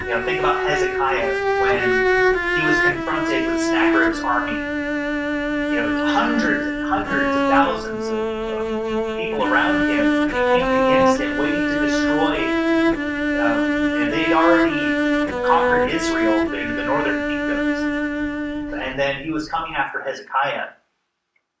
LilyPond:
\new Staff \with { instrumentName = "cello" } { \time 4/4 \tempo 4 = 102 fis'2 g'4 fis'4 | f'4 e'2 d'4~ | d'1 | cis'4 a2. |
d'4. b8 c'4 d'4~ | d'4 e'4 d'2 | e'4 d'4 b4 e'4 | d'1 | }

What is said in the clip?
You know, think about Hezekiah when he was confronted with Sennacherib's army. You know, hundreds and hundreds of thousands of, of people around him encamped against him, waiting to destroy. Um, and they'd already conquered Israel, the, the northern kingdoms. And then he was coming after Hezekiah.